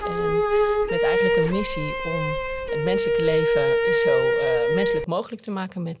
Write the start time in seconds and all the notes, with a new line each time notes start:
0.00 G#4
0.89 A#4
1.51 C5
2.68 A#4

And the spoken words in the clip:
En met eigenlijk een missie om het menselijke leven zo uh, menselijk mogelijk te maken met